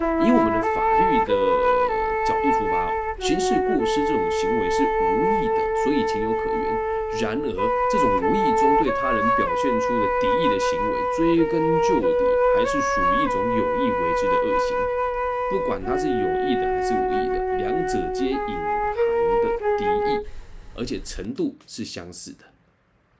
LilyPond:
\new Staff \with { instrumentName = "flute" } { \time 4/4 \tempo 4 = 95 e'4 a'4 b'4 a'4~ | a'4 fis'4 a'2~ | a'1 | b'4 a'4 cis''4 b'4~ |
b'2 ais'4 b'4 | cis''4 b'2.~ | b'4 fis'2.~ | fis'4 gis'4 ais'4 gis'4 | }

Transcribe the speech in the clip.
以我们的法律的角度出发，刑事过失这种行为是无意的，所以情有可原。然而，这种无意中对他人表现出的敌意的行为，追根究底还是属于一种有意为之的恶行。不管他是有意的还是无意的，两者皆隐含的敌意，而且程度是相似的。